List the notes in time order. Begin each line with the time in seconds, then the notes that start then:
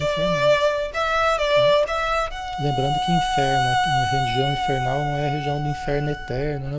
0.00 D5
0.94 E5
1.37 D5
1.87 E5
2.30 F#5